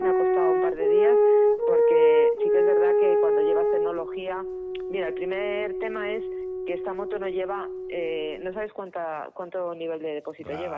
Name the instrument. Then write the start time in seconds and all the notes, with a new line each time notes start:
horn
0.00 F#4
0.79 G#4
1.58 A#4
2.37 G#4
3.94 F#4